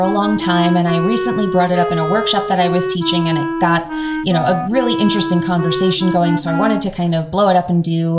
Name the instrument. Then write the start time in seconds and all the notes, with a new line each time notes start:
clarinet
0.00 E4
0.18 D#4
0.38 E4
0.84 F#4
1.71 G#4
2.56 F#4
2.97 E4
3.85 D#4
4.26 B3
4.70 E4
5.54 F#4
5.97 E4
6.19 D4
6.41 C#4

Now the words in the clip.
a long time, and I recently brought it up in a workshop that I was teaching, and it got, you know, a really interesting conversation going. So, I wanted to kind of blow it up and do